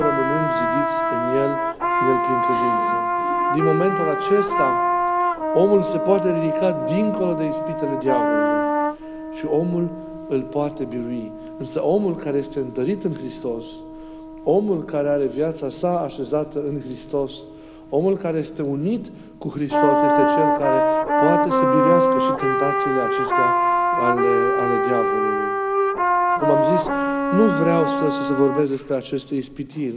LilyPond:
\new Staff \with { instrumentName = "trombone" } { \time 4/4 \tempo 4 = 67 e'2 f'2 | g'4 f'4 dis'2~ | dis'4 d'4 dis'2~ | dis'1~ |
dis'1~ | dis'2 d'4 dis'8 d'8 | c'4 g'4 f'4 g'4~ | g'4 f'8 dis'8 cis'2 | }